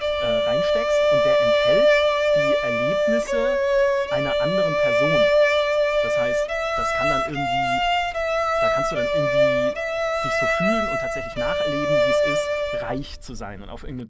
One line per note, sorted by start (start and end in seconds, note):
0.00 3.24 D5
3.27 4.07 C#5
4.07 6.48 D5
6.48 7.29 E5
7.35 8.14 F5
8.14 8.94 E5
8.94 9.75 D5
9.75 11.36 E5
11.36 12.98 D5